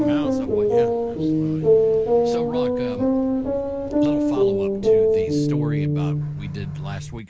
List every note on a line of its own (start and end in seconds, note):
0.00 0.23 D4
0.23 0.46 C4
0.49 0.70 G#3
0.70 1.15 A#3
1.15 1.61 D#3
1.63 2.06 A3
2.06 2.51 A#3
2.51 2.97 B3
2.98 3.44 C4
3.44 3.90 C#4
3.92 4.35 D4
4.35 4.81 G3
4.83 5.27 A3
5.27 6.18 D3